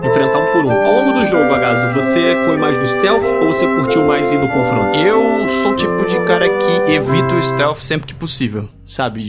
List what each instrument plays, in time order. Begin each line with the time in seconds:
0.00 tuba A3, trombone E4, horn C5, trumpet A5
0.64 tuba G3, trombone D4, horn D5, trumpet G5
1.31 tuba B3, trombone G4, trumpet F5
1.93 tuba C4, horn C5, trumpet E5
2.56 tuba B3, horn G4, trumpet D5
3.21 tuba A#3, trombone C4, trumpet E5
3.57 tuba C4
3.84 tuba A3, horn F4, trumpet F5
4.47 tuba B3, trombone D4, horn G4
5.12 tuba C4, trumpet E5
5.45 trombone C4
5.77 tuba F3, horn A4, trumpet D5
6.08 trombone B3
6.26 trombone A3
6.39 tuba G3, trombone B3, horn G4
7.06 tuba C3, trombone E4, trumpet C5